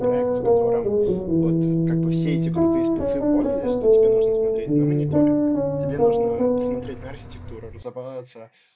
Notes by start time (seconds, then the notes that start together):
0.00 B3
0.44 A#3
0.84 G#3
1.07 F#3
1.27 E3
2.56 E4
2.99 C#4
3.20 D4
3.43 C#4
3.62 B3
3.81 A3
4.66 D3
5.12 D4
5.54 C#4
5.98 A#3
6.38 B3